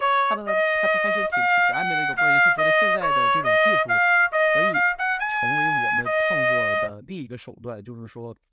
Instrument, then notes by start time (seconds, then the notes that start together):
trumpet
0.00 C#5
0.46 D#5
1.31 F5
1.73 F#5
2.16 F5
2.57 D#5
3.01 C#5
3.43 D#5
3.88 F5
4.31 D#5
4.73 F5
4.98 F#5
5.19 G#5
6.04 D#5